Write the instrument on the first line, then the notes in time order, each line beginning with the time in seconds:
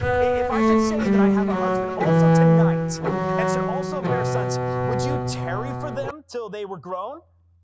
double bass
0.00 B3
0.50 A3
1.03 G3
1.51 F#3
2.04 E3
3.08 F#3
4.07 B2